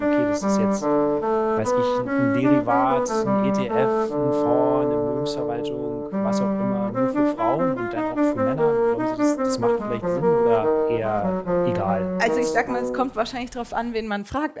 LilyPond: \new Staff \with { instrumentName = "bassoon" } { \time 4/4 \tempo 4 = 147 d'4 g4 d4 a4 | b4 cis'4 d'8 cis'8 b8 a8 | g4 a4 d2~ | d2. g4~ |
g4 c'8 d'8 e'8 c'8 f'8 dis'8 | d'8 c'8 ais4 dis'8 d'8 c'8 ais8 | gis8 f8 ais4 dis4 gis8 fis8 | f4 fis4 dis4 b,4 | }